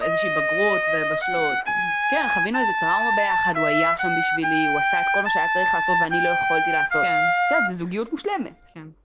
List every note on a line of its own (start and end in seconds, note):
0.00 1.21 D#5
1.21 1.63 F#5
1.65 2.49 G#5
2.53 3.54 A5
3.54 3.96 E5
3.98 4.40 F#5
4.41 5.24 G5
5.24 6.08 A5
6.09 6.90 G5
6.90 7.74 F5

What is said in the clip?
איזושהי בגרות ובשלות. כן, חווינו איזה טראומה ביחד, הוא היה שם בשבילי, הוא עשה את כל מה שהיה צריך לעשות ואני לא יכולתי לעשות. כן, את יודעת, זו זוגיות מושלמת. כן.